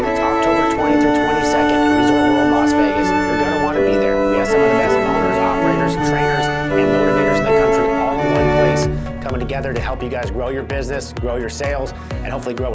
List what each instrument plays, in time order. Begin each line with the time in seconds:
0.00 tuba C#4, cello E4, flute A4, violin E5
0.77 cello D4, tuba D4, violin F#5
2.97 tuba F#3, violin A5
3.73 tuba G3, flute B4, violin E5
4.46 tuba A3, cello C#4, flute A4
4.85 tuba G3, cello B3
5.02 cello C#4
5.21 tuba F#3
5.58 tuba E3
5.95 tuba D3, cello D4, violin F#5
6.68 tuba G3, flute B4, violin E5
7.44 tuba A3, cello C#4, flute A4
8.17 tuba D3, cello F#4, violin D5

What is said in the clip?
It's October 20 through 22nd at Resort World Las Vegas. You're going to want to be there. We have some of the best owners, operators, trainers, and motivators in the country all in one place coming together to help you guys grow your business, grow your sales, and hopefully grow